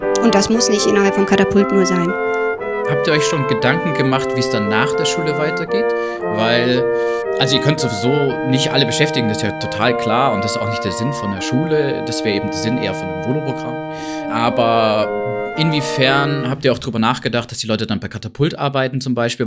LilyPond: <<
  \new Staff \with { instrumentName = "trumpet" } { \time 4/4 \tempo 4 = 116 g'4 d''2 e''4 | f''4 e''8 d''8 c''4 d''4 | e''4. f''4. d''4 | dis''4 d''4 dis''4 f''4 |
g''2. f''4~ | f''4 ais''4 g''2~ | g''1~ | g''4 f''4. dis''4. | }
  \new Staff \with { instrumentName = "horn" } { \time 4/4 d'4 g'2. | a'4 b'4 a'4. g'8~ | g'4 a'2 f'4~ | f'2 g'4 ais'4~ |
ais'2~ ais'8 c''8 d''4~ | d''2 ais'2~ | ais'1 | c''2 ais'2 | }
  \new Staff \with { instrumentName = "trombone" } { \time 4/4 b8 a8 b8 c'8 d'8 b8 c'4~ | c'4 b4 e'4 d'4 | c'2. ais4 | f4 ais4. dis'4 d'8 |
dis'2. f'4~ | f'2 dis'2~ | dis'1~ | dis'2 d'4 g'4 | }
  \new Staff \with { instrumentName = "tuba" } { \time 4/4 g8 fis8 g8 a8 b8 g8 c'4 | a4 gis4 a4 b4 | c'4 a4 f4 ais4 | a4 ais4 g8 dis8 ais4 |
dis2. ais4~ | ais2 dis'2 | dis2. dis'8 d'8 | c'8 ais8 gis4 ais4 dis4 | }
>>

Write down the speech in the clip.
Und das muss nicht innerhalb von Katapult nur sein. Habt ihr euch schon Gedanken gemacht, wie es dann nach der Schule weitergeht? Weil, also ihr könnt sowieso nicht alle beschäftigen, das ist ja total klar und das ist auch nicht der Sinn von der Schule. Das wäre eben der Sinn eher von dem Volo-Programm. Aber inwiefern habt ihr auch drüber nachgedacht, dass die Leute dann bei Katapult arbeiten zum Beispiel?